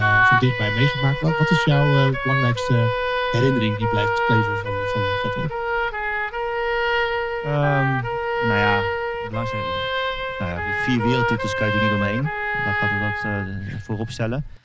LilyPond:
\new Staff \with { instrumentName = "oboe" } { \time 4/4 \tempo 4 = 142 fis'4 b'2 ais'4 | b'4 cis''4 b'2~ | b'4 ais'2 b'4~ | b'4 ais'4 gis'4 ais'4~ |
ais'2 g'4 ais'4~ | ais'2 c''2~ | c''4 gis'4 ais'4 c''4~ | c''4 gis'2. | }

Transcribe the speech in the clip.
van dichtbij meegemaakt. Wat, wat is jouw belangrijkste herinnering die blijft kleven van, van Vettel? Ehm, nou ja, belangrijkste, nou ja, vier wereldtitels kan je natuurlijk niet omheen. Laat dat we dat eh, voorop stellen.